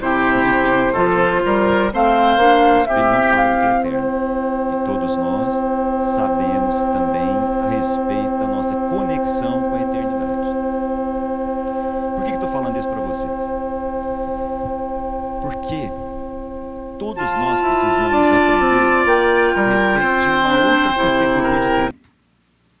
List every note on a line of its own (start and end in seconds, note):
0.00 0.95 C3
0.00 0.94 E4
0.00 0.92 G4
0.00 1.91 C5
0.92 1.43 F3
0.92 1.90 F4
0.92 1.40 A4
1.45 1.92 G3
1.45 1.93 A#4
1.92 2.37 A3
1.92 2.39 C4
1.92 2.88 C5
1.92 2.85 F5
2.37 2.84 A#3
2.37 2.85 D4
2.85 17.16 C4
2.85 17.13 E4
2.85 3.83 G4
2.85 3.33 E5
3.36 3.83 F5
3.83 18.12 C5
3.83 17.15 G5
17.15 20.44 F4
17.15 17.62 F4
17.15 19.05 A5
17.62 18.10 E4
18.12 18.59 D4
18.12 19.54 D5
18.59 19.05 C4
19.05 19.53 A#3
19.05 21.91 G5
19.54 20.01 G3
19.54 20.00 A#4
20.00 20.96 C4
20.00 21.42 C5
20.44 20.92 D4
20.95 21.91 C3
20.95 21.91 E4
21.43 21.90 A#4